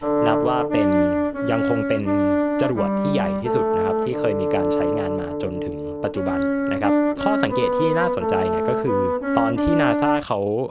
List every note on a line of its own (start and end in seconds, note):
0.01 0.68 D3
0.68 1.33 D4
1.33 2.01 C#4
2.04 2.72 D4
2.75 3.43 G3
3.43 4.10 A3
4.10 6.13 D3
6.13 6.81 C#4
6.81 7.15 D4
7.17 7.48 C#4
7.48 8.17 B3
8.19 8.85 A3
8.85 9.19 B3
9.20 9.54 C#4
9.55 10.23 D4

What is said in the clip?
นับว่าเป็นยังคงเป็นจรวดที่ใหญ่ที่สุดนะครับที่เคยมีการใช้งานมาจนถึงปัจจุบันนะครับข้อสังเกตที่น่าสนใจเนี่ยก็คือตอนที่นาซาเขา